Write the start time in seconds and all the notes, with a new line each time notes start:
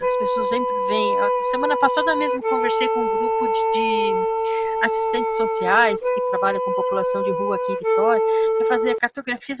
0.00 B4
2.40 A4
6.01 B4
7.81 A4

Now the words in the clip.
As pessoas sempre vêm. Semana passada mesmo conversei com um grupo de assistentes sociais que trabalham com população de rua aqui em Vitória, que é fazer cartografias